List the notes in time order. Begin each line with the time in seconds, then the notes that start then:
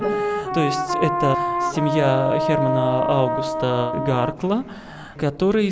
0.00 G#4
0.44 F#4
0.87 F4
1.75 D#4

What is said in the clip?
да. То есть это семья Хермана Аугуста Гаркла, который